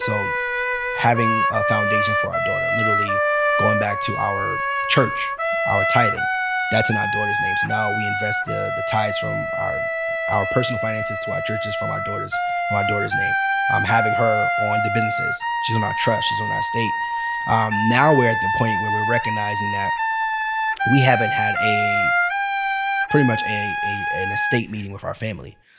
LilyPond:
\new Staff \with { instrumentName = "trumpet" } { \time 4/4 \tempo 4 = 78 b'4. cis''8 d''4 e''4 | d''4 cis''2 e''4 | fis''4 gis''4 fis''4 e''4~ | e''1 |
f''4 g''4 f''2 | ais''2. a''4~ | a''4 ais''4 a''4 g''4 | f''4 g''4 gis''2 | }